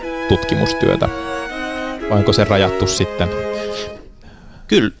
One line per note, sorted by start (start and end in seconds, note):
0.00 1.48 E4
0.00 1.01 E4
0.00 0.98 B4
0.00 1.00 G#5
0.99 1.50 A#3
0.99 1.48 C#5
0.99 1.98 F#5
1.48 1.99 C4
1.48 1.98 D#4
1.48 1.98 D#5
1.98 2.96 C#4
1.98 2.48 E4
1.98 2.47 G#4
1.98 2.98 E5
2.47 2.97 F#4
2.47 2.95 A#4
2.95 3.95 G#3
2.95 3.95 G#4
2.95 3.93 C5
2.95 3.99 D#5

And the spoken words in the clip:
tutkimustyötä? Vai onko se rajattu sitten kyllä.